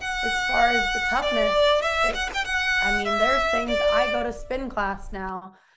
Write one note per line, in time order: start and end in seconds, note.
0.00 1.22 F#5
1.22 1.82 D5
1.82 2.12 E5
2.14 2.29 F#5
2.34 2.45 G5
2.45 3.04 F#5
3.04 3.65 E5
3.68 4.29 D5